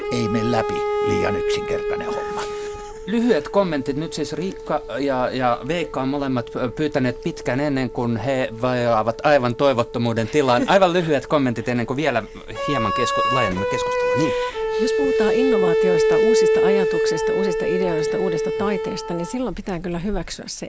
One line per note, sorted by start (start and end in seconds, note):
0.00 2.90 G#4
2.90 12.55 A4
12.55 13.52 C#5
13.55 14.52 B4
14.52 19.36 A4